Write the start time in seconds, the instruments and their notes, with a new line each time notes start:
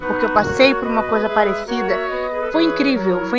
0.00 bassoon B3, clarinet D#4, oboe F#4, flute B4
0.42 bassoon A#3, clarinet F#4, flute C#5
0.82 bassoon B3, oboe B4, flute D#5
1.25 bassoon G#3, clarinet G#4, flute E5
1.65 bassoon A#3, clarinet F#4, oboe C#5, flute F#5
1.89 flute E5
2.08 bassoon B3, flute D#5
2.31 clarinet G#4, oboe B4
2.41 clarinet A4
2.51 bassoon E3, clarinet G#4, flute C#5
2.93 bassoon F#3, clarinet F#4, oboe A#4
3.16 clarinet E4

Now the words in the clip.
porque eu passei por uma coisa parecida. Foi incrível, foi